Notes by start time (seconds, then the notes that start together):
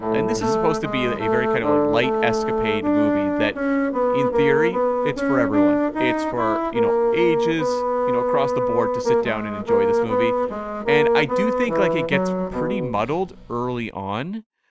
0.00 A2
0.40 A3
0.82 G#3
1.18 A3
1.62 D3
2.01 A3
2.81 D4
3.54 C#4
3.92 B3
4.31 A#3
4.71 B3
5.16 C#4
5.51 D4
5.94 D#4
6.36 E4
6.73 A#3
7.58 B3
9.04 A#3
9.23 G#3
9.66 A#3
10.07 B3
10.49 G#3
10.84 A#3
11.28 B3
11.67 E3
12.10 F#3
12.50 B2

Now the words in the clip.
And this is Mhm. supposed to be a very kind of like light escapade movie that in theory it's for everyone. It's for, you know, ages, you know, across the board to sit down and enjoy this movie. And I do think like it gets pretty muddled early on